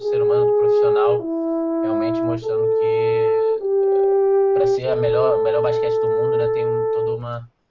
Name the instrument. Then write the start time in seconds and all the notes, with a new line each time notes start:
horn
0.00 G#4
1.18 E4
2.42 A4
3.60 G4
4.84 A4